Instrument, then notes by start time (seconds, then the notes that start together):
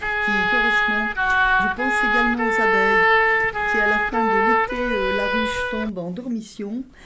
oboe
0.01 G#4
1.15 F#4
1.78 G#4
2.38 A4
3.53 G#4
4.12 A4
4.68 B4